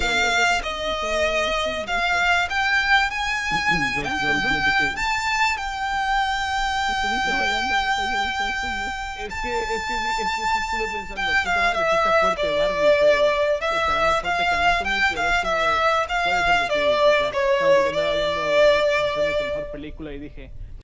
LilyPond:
\new Staff \with { instrumentName = "violin" } { \time 4/4 \tempo 4 = 97 f''4 dis''2 f''4 | g''4 gis''4. g''4. | a''4 g''2.~ | g''2. a''4~ |
a''2 g''8 f''8 e''4 | d''2 e''4 f''4 | g''8 f''8 e''4 f''4 d''4 | cis''4 d''2. | }